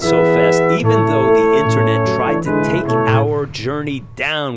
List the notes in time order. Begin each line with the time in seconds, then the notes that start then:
0.00 E3 B3 G#4 E5
0.81 A2 A3 E4 C#5
1.25 A3
1.62 A2 C#4
2.04 F#3
2.25 E3 D4
2.44 D3 G#3 E4 B4
2.68 C#3
2.85 B2 A3 C#5
3.06 A2